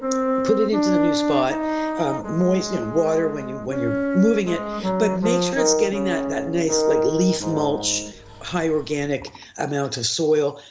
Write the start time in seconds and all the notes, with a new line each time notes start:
0.00 C4
0.71 D4
1.48 D#4
2.22 G#3
3.68 C#4
4.45 G#3
4.82 F#3
5.21 F3
5.54 D#3
5.90 C#3
6.67 D#3
7.39 G#2